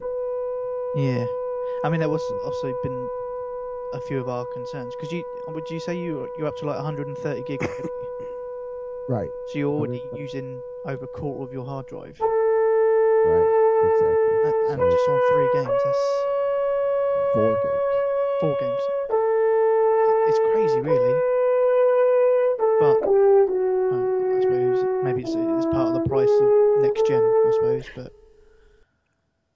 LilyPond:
\new Staff \with { instrumentName = "horn" } { \time 4/4 \tempo 4 = 69 b'1~ | b'1~ | b'1~ | b'2 a'2~ |
a'4 b'4 cis''2~ | cis''2 a'2 | b'2 a'8 g'8 fis'4~ | fis'4 e'4 gis'4 a'4 | }